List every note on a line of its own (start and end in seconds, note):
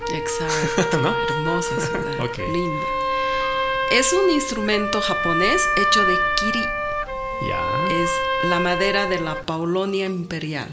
0.00 2.35 A#4
2.37 4.70 C5
4.70 7.05 D5
7.06 9.42 C5